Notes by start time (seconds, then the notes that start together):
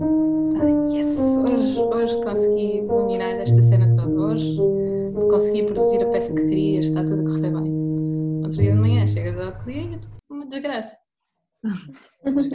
0.00 D#4
0.59 D4
1.16 C4
1.75 A#3
2.31 G#3
2.88 A#3
3.46 A#2
4.03 D#3
4.57 G3
5.15 G#3
5.76 A#3
6.28 D#3
8.59 G#2